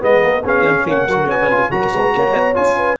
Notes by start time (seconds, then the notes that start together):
0.00 G#3 B3 B4 D#5
0.21 A#3 A#4
0.42 B3 C#4 G#4 F5
0.63 C#4
0.86 A#3 C#5 F#5
1.07 F#3 F#4 A#4
1.26 C#4 B4 G#5
1.50 F4
1.70 F#3 F#4 A#4 A#5
1.92 G#3 B4
2.15 A#3 C#5
2.34 B3
2.54 C#4 F4 G#5
2.76 B4